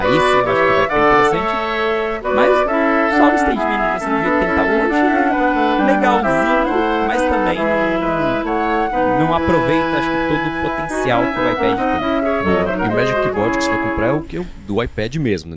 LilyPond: <<
  \new Staff \with { instrumentName = "flute" } { \time 4/4 \tempo 4 = 135 d''4 e''4 fis''4 e''4~ | e''4 d''4 e''4 fis''4 | e''2. fis''4~ | fis''4 g''8 fis''8 e''4 fis''4~ |
fis''4 e''2 fis''4~ | fis''4 gis''2.~ | gis''2 fis''4 e''4 | dis''8 e''16 fis''16 dis''4 cis''2 | }
  \new Staff \with { instrumentName = "oboe" } { \time 4/4 b'4 cis''4 d''4 cis''4~ | cis''4 b'4 a'2 | gis'4 a'2. | b'4. a'8 g'4 c''4 |
b'8 a'8 gis'4 b'4 cis''4 | b'1~ | b'4 e''4. dis''4 cis''8~ | cis''8 c''16 ais'16 c''4 gis'2 | }
  \new Staff \with { instrumentName = "clarinet" } { \time 4/4 fis'4 g'4 a'2~ | a'4 fis'4 e'4 d'8 cis'8 | b4 cis'8 d'8 e'8 cis'8 d'4~ | d'2 e'2 |
dis'4 e'2. | dis'4 e'2.~ | e'8 fis'8 e'8 dis'8 cis'8 dis'8 e'8 gis'8 | a'8 dis'8 gis'8 fis'8 e'2 | }
  \new Staff \with { instrumentName = "bassoon" } { \time 4/4 b4 e4 d4 a4~ | a4 b4 cis'4 d'4 | e'4 a8 b8 cis'8 a8 d'8 cis'8 | b8 a8 g4 c'8 b8 a4 |
b4 e4 gis4 a4 | b4 e2. | e'8 dis'8 cis'8 b8 ais8 c'8 cis'4 | fis4 gis4 cis2 | }
>>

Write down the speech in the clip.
Aí sim eu acho que vai ficar interessante. Mas só o Stage Manager assim do jeito que ele está hoje é legalzinho, mas também não não aproveita acho que todo o potencial que o iPad tem. Boa. E o Magic Keyboard que você vai comprar é o que do iPad mesmo, né?